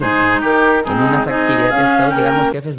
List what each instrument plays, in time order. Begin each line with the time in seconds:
0.00 bassoon G#3, clarinet D#4, oboe G#4, flute C5
0.40 bassoon D#3, oboe G4, flute A#4
0.84 bassoon G#3, clarinet C4, oboe D#4, flute G#4
1.25 bassoon C4, clarinet D#4, oboe G#4, flute D#5
1.70 bassoon C#4, clarinet C#4, flute F5
2.10 bassoon A#3, oboe A#4, flute G5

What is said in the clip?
en, en, unas actividades de scout, llegaron los jefes